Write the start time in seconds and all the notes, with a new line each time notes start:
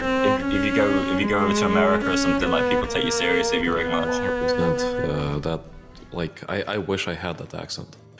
0.00 C4
0.40 C#4
1.21 G#3
2.00 C#4
2.44 B3
2.85 A#3
3.64 B3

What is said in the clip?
if, if you go if you go over to America or something, like people take you seriously if you ring much. 100%. Uh, that, like, I, I wish I had that accent.